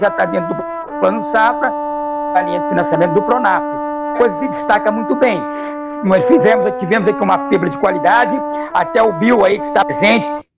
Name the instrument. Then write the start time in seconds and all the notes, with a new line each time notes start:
trombone
0.00 E4
0.88 D4
6.12 B3
6.98 C#4
7.85 D4
8.70 E4
9.55 D4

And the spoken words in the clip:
já está dentro do plano Safra, a linha de financiamento do Pronaf. A coisa se destaca muito bem. Nós fizemos, tivemos aqui uma fibra de qualidade, até o Bill aí que está presente,